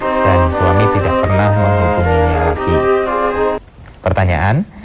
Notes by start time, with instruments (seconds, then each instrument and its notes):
0.00 cello C4, trombone D#4, viola G4, flute C5
0.51 cello B3, trombone D4, flute D5
0.99 cello C4, trombone C4, flute D#5
1.26 cello A#3, trombone D#4
1.54 cello G#3, viola C5, flute F5
2.04 cello A#3, trombone D4, viola A#4
2.31 viola G#4
2.56 cello C4, trombone D#4, viola G4, flute D#5
2.84 trombone G4
3.06 trombone F4, viola G#4, flute D5
3.31 trombone D#4, flute C5